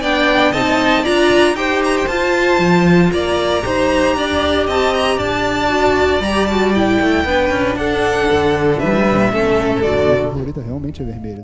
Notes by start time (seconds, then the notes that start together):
0.00 B3 D4 D5 G5
0.51 C4 D#4 D#5 A5
1.02 D4 F4 D5 A#5
1.53 D#4 G4 C5 G5
1.84 A#5
1.97 G5
2.07 F4 A5
2.59 F3
3.11 A#3 D5 A#5
3.61 D#4 G4 C5
4.16 D4 D5
4.66 C4 D#5 A5
4.94 A#5
5.17 D4 D5 A5
5.68 F#4
6.20 G3 G4 A#5
6.46 F#4 A5
6.75 E4 G5
7.01 A3
7.24 B3 D4 B4
7.50 C#4
7.75 D4 A4 F#5
8.31 D3
8.79 G3 B4 E5
9.31 A3 C#4 A4
9.82 D3 F#4 D5